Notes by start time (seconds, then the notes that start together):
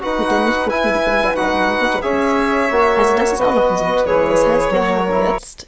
0.00 D#4 F#4 B4 F#5
0.69 E4 G#5
1.34 D#4 F#4 F#5
2.01 C#4 G#4 C#5 E5
2.70 A#3 F#4
3.36 B3 B4 D#5
4.06 E3 G#4 C#5
4.69 F#3 F#4 A#4
5.11 E4